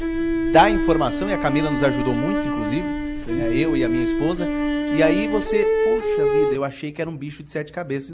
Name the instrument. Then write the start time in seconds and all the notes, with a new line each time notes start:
viola
0.00 E4
1.07 D4
3.28 E4
4.37 D4
5.45 A4
6.00 G#4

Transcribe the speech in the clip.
da informação, e a Camila nos ajudou muito, inclusive. Sim. É, eu e a minha esposa. E aí você, puxa vida, eu achei que era um bicho de sete cabeças, e